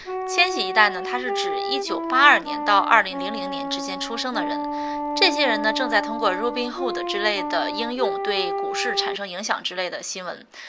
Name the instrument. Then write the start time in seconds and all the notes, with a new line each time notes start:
saxophone
0.04 F#4
1.23 G4
1.84 E4
2.42 D4
3.06 C#4
4.28 D4
6.73 F4
7.32 D4
7.96 G4